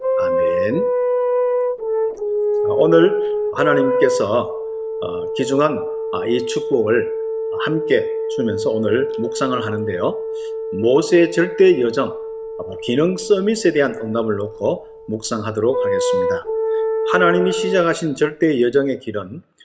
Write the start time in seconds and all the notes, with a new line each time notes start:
0.00 C5
0.70 B4
1.78 A4
2.17 G#4
3.56 B4
4.29 A4
15.70 B4
16.44 A4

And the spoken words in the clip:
아멘. 어, 오늘 하나님께서 어, 기중한 아, 이 축복을 함께 주면서 오늘 묵상을 하는데요. 모세의 절대 여정, 기능 서밋에 대한 응답을 놓고 묵상하도록 하겠습니다. 하나님이 시작하신 절대 여정의 길은